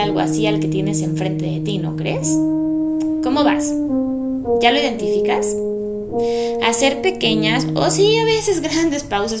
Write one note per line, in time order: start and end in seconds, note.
0.00 2.21 D#3
2.21 3.32 D#4
3.35 3.88 D4
3.88 4.43 C4
4.44 4.97 A#3
4.97 6.08 G#3
6.12 7.21 A#3
7.21 8.32 D#3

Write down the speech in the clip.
algo así al que tienes enfrente de ti, ¿no crees? ¿Cómo vas? ¿Ya lo identificas? Hacer pequeñas o sí a veces grandes pausas